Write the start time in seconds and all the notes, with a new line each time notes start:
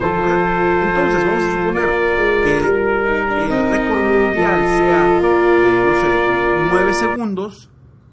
0.00 F3 F4 A4 C5
1.74 A#3 A#4 D5
2.16 G#3
2.62 G3 A#4
3.03 D#4
3.28 D4
3.49 C4 D#4 D#5
3.93 G4
4.34 F3 F4 A4
5.20 A#3 A#4 D5